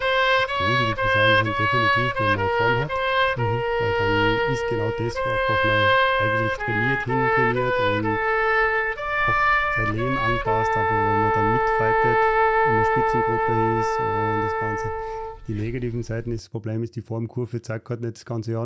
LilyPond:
\new Staff \with { instrumentName = "oboe" } { \time 4/4 \tempo 4 = 125 c''4 cis''4 c''4 cis''4~ | cis''8 c''8 ais'4 c''4 ais'4~ | ais'2~ ais'8. c''4~ c''16~ | c''4.~ c''16 gis'4 a'4 b'16~ |
b'8. a'2 d''4~ d''16~ | d''8. cis''4 a'2~ a'16~ | a'1~ | a'1 | }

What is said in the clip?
Die positiven Seiten sind definitiv, wenn man Form hat, mhm. weil dann ist genau das, was man eigentlich trainiert, hintrainiert und auch sein Leben anpasst, einfach wo man dann mitfightet, in der Spitzengruppe ist und das Ganze. Die negativen Seiten ist, das Problem ist, die Formkurve zeigt halt nicht das ganze Jahr